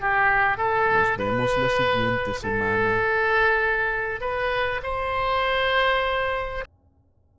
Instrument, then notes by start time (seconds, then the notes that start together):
oboe
0.00 G4
0.57 A4
1.18 B4
2.42 A4
4.20 B4
4.83 C5